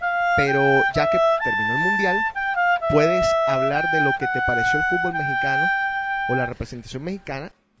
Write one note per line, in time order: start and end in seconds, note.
0.00 0.46 F5
0.46 0.92 G5
0.93 1.39 E5
1.39 2.32 A5
2.34 2.55 G5
2.55 2.78 F5
2.80 3.71 E5
3.71 4.18 G5
4.19 5.12 F#5
5.12 6.51 G5